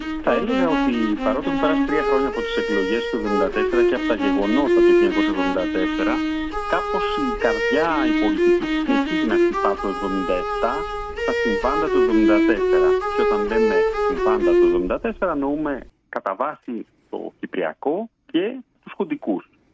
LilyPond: \new Staff \with { instrumentName = "viola" } { \time 4/4 \tempo 4 = 129 dis'8 ais8 c'8 cis'8 dis'8 c'8 cis'4 | gis'4 ais'2 gis'8 fis'8 | f'8 dis'8 cis'8 dis'8 f'4 dis'8 cis'8 | dis'2 gis'2 |
ais'4 dis'4 f'8 dis'8 cis'8 dis'8 | f'8 g'8 gis'2. | ais'4 gis'8 fis'8 e'4 fis'4 | gis'4 a'4 gis'8 fis'8 f'4 | }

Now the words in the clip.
Θα έλεγα ότι παρότι έχουν περάσει τρία χρόνια από τις εκλογές του 1974 και από τα γεγονότα του 1974, κάπως η καρδιά, η πολιτική συνεχίζει να χτυπά το 1977 στα συμβάντα του 1974. Και όταν λέμε συμβάντα του 1974 νοούμε κατά βάση το Κυπριακό και τους χοντικούς